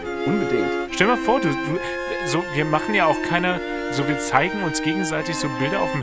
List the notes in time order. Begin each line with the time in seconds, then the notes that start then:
0.00 C#4 F4 G#4 F5
0.88 C4 E4 C5 G5
1.72 F4 G#5
2.38 A5
2.60 D#4
3.46 D4 A#4 F5
4.30 D#4 G5
5.15 C4 C5 A5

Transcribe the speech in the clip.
Unbedingt. Stell dir mal vor, du, du, so, wir machen ja auch keine, so wir zeigen uns gegenseitig so Bilder auf dem